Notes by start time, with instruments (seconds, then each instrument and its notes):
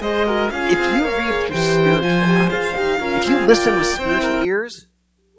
0.00 cello G#3, horn G#4, oboe C5, violin D#5
0.26 horn F#4, oboe A#4
0.50 cello C#4, horn F4, oboe G#4, violin F5
0.77 cello C4
1.01 cello A#3, horn A#4, oboe C#5
1.26 horn G#4
1.48 cello E3, horn G4, oboe C5, violin G5
1.99 cello F3, horn F4, violin G#5
2.26 horn G4
2.48 cello F4, horn G#4, violin F5
2.75 cello D#4, horn G4
2.99 cello C#4, horn F4, oboe A#4
3.23 cello C4, oboe G#4
3.48 cello A#3, oboe D5, violin G5
3.97 cello C4, horn E4, oboe C5
4.22 oboe A#4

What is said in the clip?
if you read through spiritual eyes, if you listen with spiritual ears,